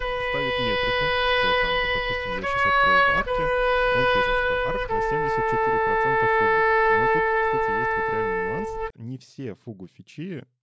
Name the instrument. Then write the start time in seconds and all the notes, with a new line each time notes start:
oboe
0.00 B4
2.41 C#5
3.26 B4
4.89 A4